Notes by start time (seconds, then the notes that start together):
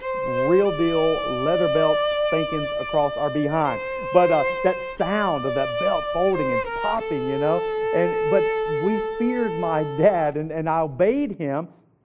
0.00 C5
0.65 D5
3.64 C5
5.00 D5
6.33 C5
6.64 A#4
6.98 A4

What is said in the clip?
real deal leather belt spankings across our behind. But uh, that sound of that belt folding and popping, you know, and but we feared my dad and, and I obeyed him.